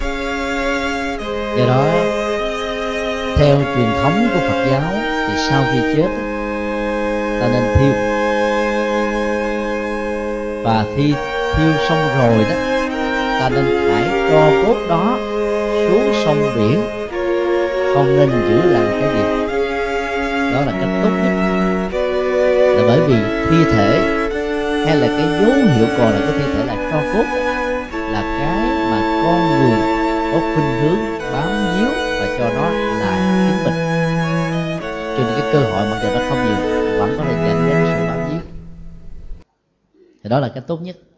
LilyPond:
<<
  \new Staff \with { instrumentName = "violin" } { \time 4/4 \tempo 4 = 50 f''4 dis''2 f''4 | g''4 gis''2.~ | gis''4~ gis''16 g''4 gis''8 g''8 f''8.~ | f''16 dis''2 cis''4 dis''8.~ |
dis''16 f''4 e''4 d''4 e''8.~ | e''16 fis''2 gis''4 a''8.~ | a''2 fis''4 gis''4~ | gis''4 fis''2 e''4 | }
  \new Staff \with { instrumentName = "violin" } { \time 4/4 cis''4 c''4 dis''4 cis''8 c''8 | ais'4 c''2.~ | c''4~ c''16 cis''4 c''8 ais'8 gis'8 ais'16~ | ais'16 c''2 ais'4 gis'8.~ |
gis'4~ gis'16 ais'4 b'4 a'8.~ | a'2~ a'16 b'4 cis''8.~ | cis''2 b'2~ | b'8 cis''16 dis''16 cis''4 b'8 a'8 gis'4 | }
  \new Staff \with { instrumentName = "viola" } { \time 4/4 gis'1 | dis'1~ | dis'4~ dis'16 ais'4 dis'4 f'8 g'16~ | g'16 gis'2 f'8 fis'8 f'8 dis'16~ |
dis'16 cis'2 fis'4 e'8.~ | e'16 d'2. e'8.~ | e'2 dis'4 e'4~ | e'2 dis'4 b4 | }
  \new Staff \with { instrumentName = "cello" } { \time 4/4 cis'4 gis4 c'4 cis'4 | dis'4 gis2.~ | gis4~ gis16 ais4 c'4 cis'8.~ | cis'16 gis2 ais4 c'8.~ |
c'16 cis'4 fis4 b4 cis'8.~ | cis'16 d'4~ d'16 cis'8. b4 a8.~ | a2. gis8 fis8 | e4 a4 b4 e4 | }
>>